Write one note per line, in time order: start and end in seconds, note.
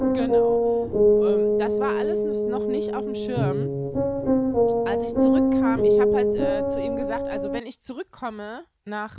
0.00 0.28 C4
0.28 0.89 A#3
0.93 3.36 G#3
3.36 3.94 C#3
3.94 4.24 C#4
4.25 4.53 C4
4.53 5.14 A#3
5.15 5.75 C4
5.77 6.37 G#3
6.38 7.60 C#4